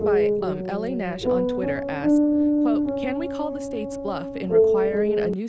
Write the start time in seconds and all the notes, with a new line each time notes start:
0.00 G#3
0.39 F#3
1.24 B3
1.62 C#4
2.02 D4
2.84 C#4
4.49 A3
4.91 G#3